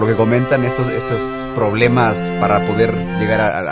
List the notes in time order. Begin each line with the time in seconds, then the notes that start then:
0.00 C4 G4 E5
0.90 C3
1.76 F3 A4 F5
3.05 A#4 G5